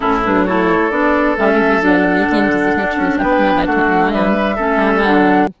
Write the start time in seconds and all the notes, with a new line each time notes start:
0.00 A2 C#4 E4 A4
0.24 D4 B4
0.45 A3 E4 A4 C#5
0.90 B3 D4 D5
1.36 A3 C#4 E5
1.81 D4 F#5
2.30 D3
2.77 D4
2.96 C#4
3.17 B3 B4 G5
3.65 A3 F#4 F#5
4.09 G3 B4 E5
4.55 A3 C#4 A4
5.02 D3 D4 F#5